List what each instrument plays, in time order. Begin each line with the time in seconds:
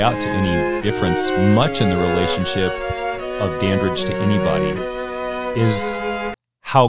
0.00 cello G#3, viola D#4, violin C5 G#5
0.44 viola F4
0.82 cello D#4, viola F#4, violin A#4 F#5
1.23 violin C5
1.59 cello C#4, viola G#4, violin C#5 F5
1.99 cello B3
2.39 cello A#3, viola F#4, violin F#5
2.80 violin F5
3.19 cello B3, violin D#5
3.58 violin B4
3.97 cello F#3, violin A#4 C#5
4.75 cello B3, violin B4 D#5
5.55 cello G#3, viola G#4, violin F5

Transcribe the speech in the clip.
out to any difference much in the relationship of Dandridge to anybody is how